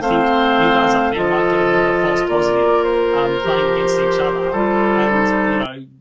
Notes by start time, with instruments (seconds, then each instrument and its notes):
0.00 bassoon A3, clarinet C4, oboe C5, flute F5
1.13 bassoon F3, clarinet F4, oboe A4, flute D#5
2.27 bassoon A#3, oboe A#4, flute D5
2.83 flute C5
3.42 bassoon F3, clarinet G4
4.52 bassoon G3, clarinet F4, oboe A4
5.08 clarinet D#4